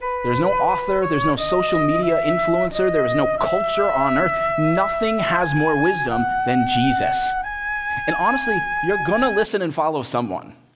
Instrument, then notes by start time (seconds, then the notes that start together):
flute
0.00 B4
1.01 C#5
1.36 D#5
2.02 E5
2.71 D#5
3.37 E5
5.40 G#5
6.08 F#5
7.42 G#5